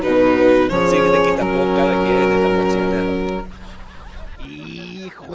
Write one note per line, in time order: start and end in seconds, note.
0.00 0.70 B2
0.00 0.69 D#4
0.00 0.68 F#4
0.00 0.69 B4
0.69 1.38 F3
0.69 3.41 C#4
0.69 1.38 G#4
0.69 1.37 C#5
1.38 3.44 F#3
1.38 3.42 F#4
1.38 3.45 A#4